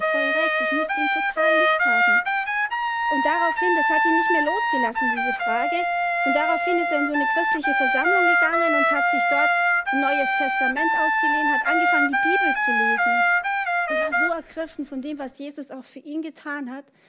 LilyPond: \new Staff \with { instrumentName = "trumpet" } { \time 4/4 \tempo 4 = 134 dis''2 g''4 dis''4 | f''4 g''8 gis''8 ais''2 | a''2 ais''4 a''8 g''8 | f''1 |
a''4 g''4 f''4 e''4 | f''2 g''2 | a''2 f''4 g''4 | gis''4 f''4 g''8 f''8 dis''8 f''8 | }